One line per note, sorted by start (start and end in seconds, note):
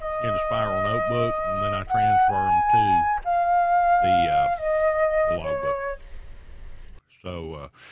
0.00 1.83 D#5
1.87 2.28 F#5
2.28 3.20 G#5
3.24 4.57 F5
4.57 5.38 D#5
5.41 5.99 C#5